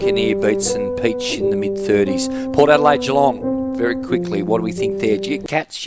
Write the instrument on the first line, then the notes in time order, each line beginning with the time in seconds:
tuba
0.00 G3
0.65 B3
1.39 G3
2.05 C4
2.72 B3
3.42 C4
4.08 F3
4.76 G3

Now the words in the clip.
Kinnear beats and Peach in the mid 30s. Port Adelaide Geelong, very quickly. What do we think there? Cats,